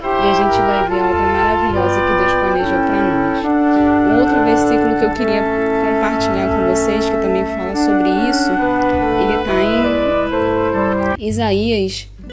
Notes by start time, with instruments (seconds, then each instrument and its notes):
0.00 bassoon E4, clarinet G4, oboe C5, flute G5
0.47 oboe A#4
0.85 bassoon F4, clarinet F4, oboe A4, flute A5
1.72 bassoon B3, oboe D5, flute G5
2.57 bassoon C#4, clarinet E4, oboe A4
3.41 bassoon D4, clarinet D4, flute F#5
4.30 bassoon D3
5.16 bassoon A3, clarinet C#4, flute E5
7.72 bassoon D4, clarinet D4, flute F#5
8.14 bassoon C#4
8.58 bassoon B3, oboe B4
9.00 bassoon A3
9.45 bassoon G#3, clarinet E4, flute E5
9.84 flute D5
10.30 bassoon A3, flute C5
10.72 bassoon G3, oboe A4
10.98 oboe G4